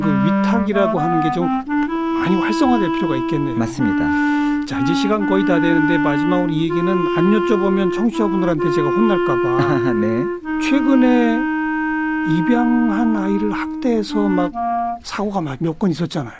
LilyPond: \new Staff \with { instrumentName = "clarinet" } { \time 4/4 \tempo 4 = 128 g4. a8 b4 c'8 d'8 | e'1 | d'2 cis'4 d'4~ | d'2~ d'16 f'4.~ f'16~ |
f'4~ f'16 e'4 f'4.~ f'16~ | f'2~ f'16 dis'4.~ dis'16~ | dis'1~ | dis'2 d'4 ais4 | }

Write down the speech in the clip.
그 위탁이라고 하는 게좀 많이 활성화될 필요가 있겠네요. 맞습니다. 자, 이제 시간 거의 다 되는데 마지막으로 이 얘기는 안 여쭤보면 청취자분들한테 제가 혼날까봐. 네. 최근에 입양한 아이를 학대해서 막 사고가 몇건 있었잖아요.